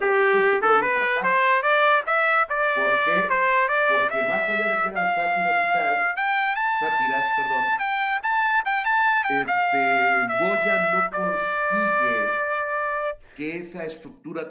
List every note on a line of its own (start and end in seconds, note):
0.01 0.61 G4
0.61 0.81 A4
0.81 1.22 B4
1.23 1.62 C5
1.62 2.03 D5
2.06 2.47 E5
2.49 3.29 D5
3.29 3.68 C5
3.68 4.09 D5
4.10 4.92 E5
4.95 6.16 F5
6.16 6.55 G5
6.55 7.79 A5
7.79 8.20 G5
8.22 8.63 A5
8.65 8.84 G5
8.84 9.24 A5
9.24 9.44 G5
9.47 10.28 F5
10.28 11.10 E5
11.12 13.18 D5